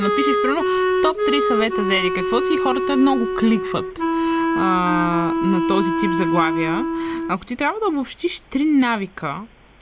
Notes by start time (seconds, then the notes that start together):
0.00 G#4
0.56 F#4
1.14 G#4
1.66 F#4
3.97 E4
4.81 D#4
5.08 E4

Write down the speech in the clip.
напишеш примерно топ 3 съвета за еди какво си, хората много кликват а, на този тип заглавия. Ако ти трябва да обобщиш три навика,